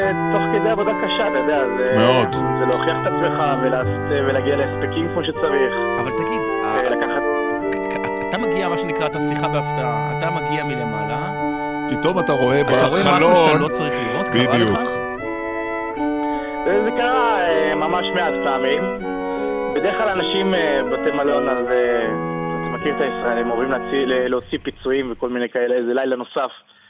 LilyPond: <<
  \new Staff \with { instrumentName = "trumpet" } { \time 4/4 \tempo 4 = 79 b'4 c''4 b'4 a'4~ | a'4 g'2 d''4 | cis''4 d''4 e''2 | fis''1 |
g''4 fis''4 d''2 | e''4 fis''2 e''4~ | e''4 fis''2~ fis''8 e''8 | dis''8 e''8 cis''2. | }
  \new Staff \with { instrumentName = "flute" } { \time 4/4 g'4 a'4. g'4. | fis'4 d'2 ais'4 | a'8 g'8 f'4 ais'4 a'4~ | a'1 |
b'4 cis''4 b'2 | a'2 b'4. ais'8 | b'4 ais'8 b'8 cis''8 ais'8 b'8 cis''8 | fis'4 gis'4 fis'2 | }
  \new Staff \with { instrumentName = "saxophone" } { \time 4/4 e'4 d'4. e'16 f'16 e'4 | d'8 c'8 b2 g'8 f'8 | e'4 d'2 cis'4 | d'1~ |
d'4 cis'4 fis'2 | e'4 d'2. | cis'8 b8 cis'4 fis'8 e'8 dis'8 cis'8 | b2 ais2 | }
  \new Staff \with { instrumentName = "tuba" } { \time 4/4 e4 fis4 g4 c4 | d4 g,2 g4 | a4 ais8 a8 g4 a4 | d2. d'4 |
b4 ais4 b2 | cis'4 d'8 cis'8 b8 a8 g4~ | g4 fis8 gis8 ais8 fis8 gis8 ais8 | b4 e4 fis2 | }
>>